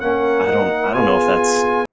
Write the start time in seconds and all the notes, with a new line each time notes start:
0.00 A#3 C#4 A#4 F#5
0.46 D#4
0.92 B3 F4 G#4 G#5